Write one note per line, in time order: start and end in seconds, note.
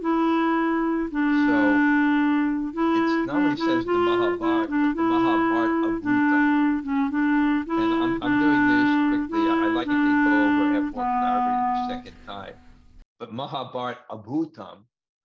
0.00 1.09 E4
1.10 2.73 D4
2.73 3.28 E4
3.28 3.55 D4
3.56 3.84 E4
3.84 4.38 F4
4.38 4.65 E4
4.67 4.94 D4
4.94 6.01 E4
6.01 6.83 D4
6.83 7.10 C#4
7.10 7.64 D4
7.66 8.20 E4
8.21 9.28 D4
9.28 9.83 E4
9.83 10.92 D4
10.93 12.02 B3